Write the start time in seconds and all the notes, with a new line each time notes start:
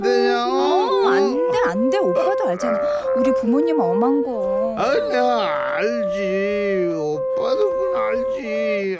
0.00 G4
0.45 F#4
0.87 G4
1.29 B4
1.71 C5
2.59 D5
3.02 C5
3.43 A#4
4.31 C5
4.78 D5
7.13 C5
8.43 D5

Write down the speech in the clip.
되냐 어? 어, 안 돼, 안 돼. 오빠도 알잖아. 우리 부모님 엄한 거. 아니야 알지 오빠도 그건 알지